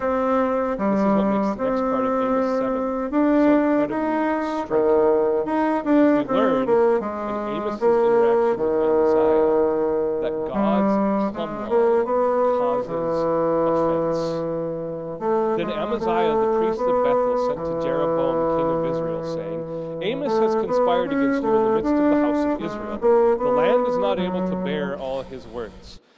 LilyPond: \new Staff \with { instrumentName = "bassoon" } { \time 4/4 \tempo 4 = 77 c'4 g4 c'2 | d'4 dis'4 dis4 dis'8 d'8 | c'8 ais8 gis4 ais4 dis4~ | dis4. g4 gis8 ais8 b8~ |
b8 e2. a8 | gis8 a4 b4 e4.~ | e2 a8 b8 cis'8 a8 | d'4 gis8 ais8 b4 fis4 | }